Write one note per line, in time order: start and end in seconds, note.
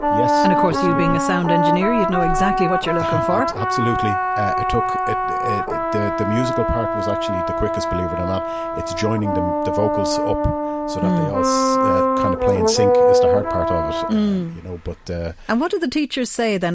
0.00 0.71 D4
0.72 1.43 C#4
1.45 1.80 D4
1.80 2.12 E4
2.12 2.83 F#4
2.85 3.56 E4
3.56 5.68 F#4
5.70 9.21 E4
9.21 11.32 D4
11.32 12.37 C4
12.37 12.55 B3
12.56 12.73 A3
12.73 13.42 B3
13.42 14.13 E4